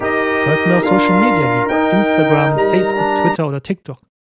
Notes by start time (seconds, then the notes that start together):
0.00 D#4 G4 A#4 D#5
0.82 D4 F4 F5
1.65 D#4 G5
2.54 G3 A#5
2.95 D4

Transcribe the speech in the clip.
Folgt mir auf Social Media wie Instagram, Facebook, Twitter oder TikTok.